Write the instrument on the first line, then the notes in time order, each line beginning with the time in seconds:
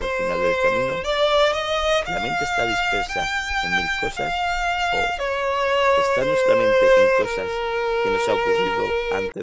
violin
0.01 C5
1.03 D5
1.52 D#5
2.05 F5
3.08 G5
4.16 F5
5.19 C#5
6.21 C5
7.23 A#4